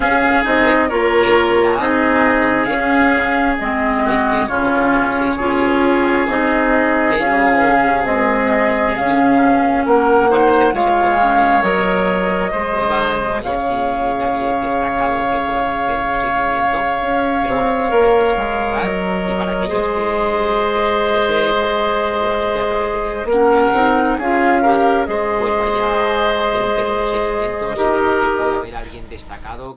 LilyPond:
<<
  \new Staff \with { instrumentName = "flute" } { \time 4/4 \tempo 4 = 67 f''8 dis''8 cis''4 dis''4 f''4 | dis''4 cis''2 dis''4 | f''4 dis''4 f''4 fis''4 | f''4 dis''2 f''4~ |
f''1~ | f''4 dis''2.~ | dis''2 fis''4 f''4 | dis''1 | }
  \new Staff \with { instrumentName = "oboe" } { \time 4/4 gis'4 ais'4 gis'2~ | gis'8 fis'8 f'4 gis'2~ | gis'2. ais'8 c''8 | cis''2 c''4 cis''4~ |
cis''1~ | cis''2 c''2~ | c''2 ais'4 gis'8 ais'8 | c''2. ais'4 | }
  \new Staff \with { instrumentName = "clarinet" } { \time 4/4 cis'8 dis'8 f'4 dis'4 cis'4 | c'4 cis'4 f'4 dis'4 | cis'4 gis4 cis'4. dis'8 | f'8 cis'8 ais'4 gis'2~ |
gis'1 | ais'2 gis'2~ | gis'2 cis'8 dis'8 f'8 g'8 | gis'2. g'4 | }
  \new Staff \with { instrumentName = "bassoon" } { \time 4/4 cis'8 c'8 ais4 c'4 cis'4 | gis4 cis4 cis'4 c'4 | cis'4 c'4 cis'4 ais4 | gis4 fis4 gis4 cis4~ |
cis2. cis'8 c'8 | ais8 gis8 fis4 gis2~ | gis2 ais8 c'8 cis'4 | gis2. dis'4 | }
>>